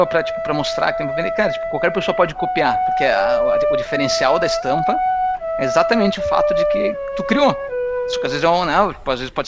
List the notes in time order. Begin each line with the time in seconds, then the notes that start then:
0.00 E5
2.31 F#5
3.06 D5
3.84 E5
4.60 F#5
5.38 E5
6.16 D5
6.93 C#5
7.68 B4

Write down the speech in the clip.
para tipo, mostrar que tem para vender. Cara, tipo, qualquer pessoa pode copiar, porque a, a, o diferencial da estampa é exatamente o fato de que tu criou. Isso que às vezes é um, né, às vezes pode